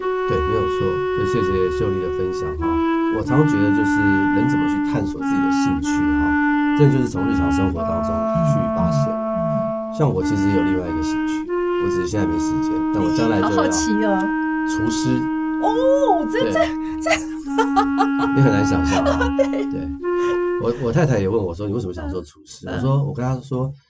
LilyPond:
\new Staff \with { instrumentName = "clarinet" } { \time 4/4 \tempo 4 = 93 fis'1 | e'4 d'2. | cis'4 d'2 cis'4 | a2.~ a8. d'16~ |
d'8. dis'4 f'4 dis'4~ dis'16~ | dis'1~ | dis'2. cis'4~ | cis'2. f'4 | }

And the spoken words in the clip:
对，没有错。就谢谢秀丽的分享哈。我常常觉得就是人怎么去探索自己的兴趣哈，真的就是从日常生活当中去发现。嗯，像我其实有另外一个兴趣，我只是现在没时间，但我将来就要。好好奇哦。厨师。哦，这这，这。你很难想象啊。对，对。我我太太也问我说：“你为什么想做厨师？”我说：“我跟她说，